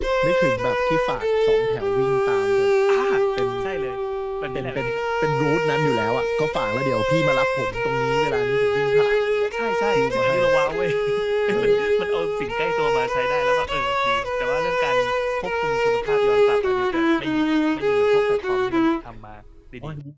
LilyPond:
\new Staff \with { instrumentName = "violin" } { \time 4/4 \tempo 4 = 101 c''4 b'4 a'4 g'4~ | g'1 | ais'2. c''4~ | c''4 ais'4 gis'2 |
ais'4 c''4 gis'2~ | gis'4 ais'4 b'4 cis''4 | b'2 ais'4 gis'4 | fis'8 e'8 dis'4 gis'4 fis'8 e'8 | }